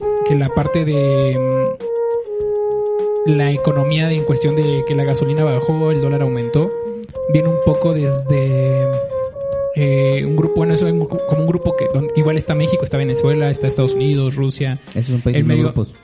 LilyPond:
\new Staff \with { instrumentName = "horn" } { \time 4/4 \tempo 4 = 135 gis'4 ais'8 c''8 cis''4 c''4 | ais'4 gis'2. | c''4 ais'2.~ | ais'1 |
c''2 cis''8 c''8 cis''4~ | cis''8 c''8 cis''4 c''4 gis'4~ | gis'4 cis''4 c''4 ais'4 | c''4 ais'4. gis'8 g'4 | }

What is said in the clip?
que la parte de mm, la economía de- en cuestión de que la gasolina bajó, el dólar aumentó, viene un poco desde eh, un grupo, bueno, eso es un como un grupo que donde, igual está México, está Venezuela, está Estados Unidos, Rusia, Esos son países el no medio- grupos.